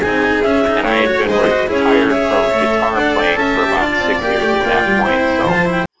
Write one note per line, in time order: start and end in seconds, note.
0.00 0.42 C4
0.00 0.44 D#4
0.00 0.84 G#4
0.00 0.42 G#5
0.42 0.83 C#4
0.42 0.65 C#4
0.42 0.83 E5
0.67 0.87 D#4
0.83 1.25 A3
0.83 1.05 E4
0.83 1.25 C#5
0.83 1.27 C#5
1.05 1.24 F#4
1.24 1.69 G#3
1.24 1.44 G#4
1.24 1.68 C5
1.24 1.69 D#5
1.50 1.67 F#4
1.67 2.52 C#4
1.67 2.09 E4
1.67 2.09 G#4
1.67 2.10 C#5
2.09 2.51 G#4
2.09 2.93 C#5
2.09 2.93 E5
2.51 2.93 A3
2.51 3.56 A4
2.93 3.35 D4
2.93 3.38 D5
2.93 3.14 F#5
3.17 3.35 G5
3.35 3.77 C#4
3.35 3.80 E5
3.35 4.19 A5
3.56 3.77 G4
3.78 3.98 D4
3.78 4.21 F4
3.78 5.03 D5
3.98 4.19 C4
4.19 4.39 A#3
4.19 4.64 G4
4.19 5.47 G5
4.39 4.60 A3
4.62 4.83 A#3
4.62 5.05 F4
4.84 5.02 G3
5.02 5.44 C4
5.02 5.47 E4
5.02 5.86 C5
5.46 5.86 F3
5.46 5.65 F4
5.46 5.69 A5
5.65 5.86 E4
5.65 5.86 G5